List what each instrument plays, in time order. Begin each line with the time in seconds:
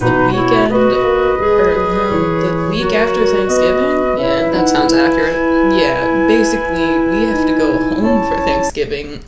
0.00 tuba B2, clarinet D#4, horn F#4, flute B4
0.32 clarinet E4, flute C#5
0.68 tuba B3, clarinet F#4, horn B4, flute D#5
1.02 tuba A#3
1.38 tuba G#3, clarinet G#4
1.73 tuba F#3
2.10 tuba E3, flute C#5
2.78 tuba F#3, clarinet F#4, horn A#4
3.47 tuba B3, horn B4, flute D#5
4.17 tuba C#4, clarinet E4, flute E5
4.53 tuba D#4, flute F#5
4.87 tuba E4, flute G#5
7.31 tuba D#4
8.01 tuba C#4, horn C#5, flute A5